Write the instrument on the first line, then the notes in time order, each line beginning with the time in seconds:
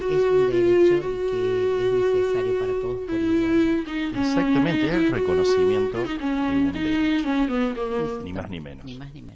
viola
0.00 F#4
0.51 F4
1.01 F#4
3.08 E4
3.87 D#4
4.14 C#4
4.66 D#4
4.92 E4
5.14 F#4
5.95 F4
6.05 D#4
6.20 C#4
6.75 D#4
7.24 C#4
7.48 B3
7.76 A#3